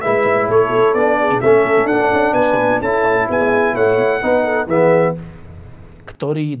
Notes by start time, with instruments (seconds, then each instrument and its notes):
0.00 tuba G#3, trombone E4, horn B4, trumpet E5
0.48 tuba A3, horn A4, trumpet C#5
0.93 tuba B3, trombone D4, trumpet D5
1.19 horn G#4
1.40 tuba A3, trombone C#4, horn A4, trumpet E5
1.84 tuba D4, trumpet F#5
1.91 trombone D4
2.12 tuba C#4
2.33 tuba B3, horn B4, trumpet G#5
2.80 tuba C#4, trombone E4, horn A4, trumpet A5
3.28 tuba B3, horn G#4, trumpet G#5
3.73 tuba A3, horn C#5, trumpet F#5
4.21 tuba B3, trombone D#4, horn B4
4.43 horn A4
4.66 tuba E3, trombone B3, horn G#4, trumpet E5